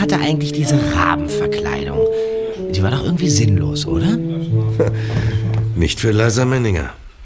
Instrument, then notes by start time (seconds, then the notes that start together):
tuba
0.00 D3
0.65 D4
1.27 G#3
1.92 A3
2.56 F#3
3.18 D3
3.86 E3
4.48 A2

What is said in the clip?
hatte eigentlich diese Rabenverkleidung? Die war doch irgendwie sinnlos, oder? Nicht für Liza Menninger.